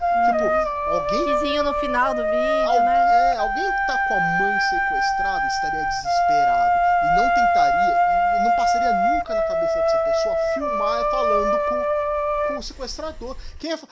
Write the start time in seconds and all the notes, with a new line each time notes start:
0.00 F5
0.32 D#5
0.64 D5
2.01 D#5
2.67 F5
3.36 G5
6.04 F5
9.26 E5
10.60 D5